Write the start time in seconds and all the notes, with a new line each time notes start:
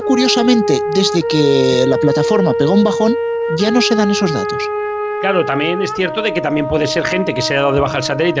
0.00 G#4
1.20 A#4
3.59 G#4
5.99 D#4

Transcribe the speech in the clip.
curiosamente, desde que la plataforma pegó un bajón, ya no se dan esos datos. Claro, también es cierto de que también puede ser gente que se haya dado de baja el satélite